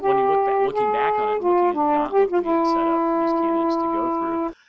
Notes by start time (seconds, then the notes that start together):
0.00 G4
0.71 G#4
1.39 F4
1.73 D4
2.09 G4
2.27 F4
2.41 E4